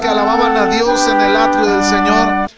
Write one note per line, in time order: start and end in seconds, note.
0.00 0.83 A3
0.00 0.83 C4
0.00 0.82 A4
0.00 0.83 F#5
0.84 1.66 B3
0.84 2.47 D4
0.84 1.66 G4
0.84 1.64 G5
1.64 2.47 G3
1.64 2.47 D5
1.64 2.47 F#5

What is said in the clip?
que alababan a Dios en el atrio del Señor.